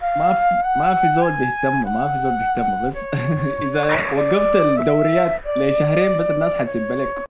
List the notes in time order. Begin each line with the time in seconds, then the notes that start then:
0.00 F5
0.62 F#5
1.21 G#5
1.84 F#5
2.93 C#5
4.16 D5
4.76 E5
5.44 D5
6.65 C#5